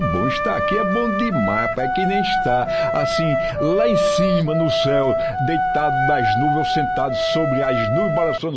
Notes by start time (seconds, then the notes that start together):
0.00 D5
1.31 E5
1.76 F#5
2.65 E5
3.54 D5
4.44 E5
5.31 F#5
7.07 E5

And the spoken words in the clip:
bom estar aqui. É bom demais, rapaz. É que nem está, assim, lá em cima, no céu, deitado das nuvens, ou sentado sobre as nuvens, balançando